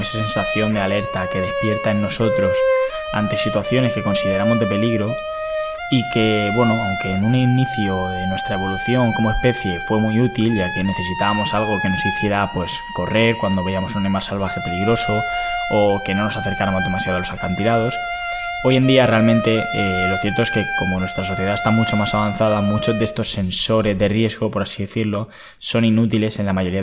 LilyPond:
\new Staff \with { instrumentName = "violin" } { \time 4/4 \tempo 4 = 83 dis''4 cis''2 c''4 | dis''4 d''2 dis''4 | f''2 g''2~ | g''2~ g''8 gis''8 ais''4 |
gis''4 ais''2. | f''2 g''2 | f''2 dis''4 f''4 | g''4 f''2 dis''4 | }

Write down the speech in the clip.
esa sensación de alerta que despierta en nosotros ante situaciones que consideramos de peligro y que, bueno, aunque en un inicio de nuestra evolución como especie fue muy útil, ya que necesitábamos algo que nos hiciera, pues, correr cuando veíamos un animal salvaje peligroso o que no nos acercáramos demasiado a los acantilados, Hoy en día realmente eh, lo cierto es que como nuestra sociedad está mucho más avanzada, muchos de estos sensores de riesgo, por así decirlo, son inútiles en la mayoría